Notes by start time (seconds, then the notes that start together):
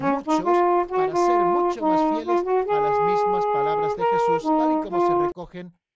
0.00 C#4
0.25 D#4
0.42 F4
0.88 F#4
1.09 F4
1.78 D#4
2.23 F4
2.42 F#4
2.64 G#4
3.98 A#4
4.41 D#4
4.87 F4